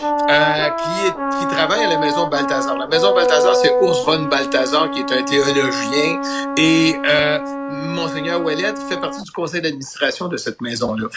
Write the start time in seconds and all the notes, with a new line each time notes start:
0.00 D4
0.60 E4
1.15 C#4
1.75 D4
2.31 C#4
2.92 B3
4.09 C#4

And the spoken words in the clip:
euh, qui est qui travaille à la maison Balthazar. La maison Balthazar, c'est Urs von Balthazar, qui est un théologien. Et euh, Monseigneur Ouellet fait partie du conseil d'administration de cette maison-là.